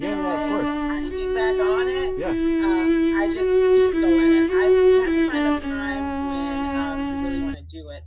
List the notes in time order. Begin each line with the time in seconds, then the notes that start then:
0.00 D4
1.11 F#4
2.25 E4
3.36 F#4
3.93 E4
4.49 F#4
5.05 E4
5.31 D4
5.62 C#4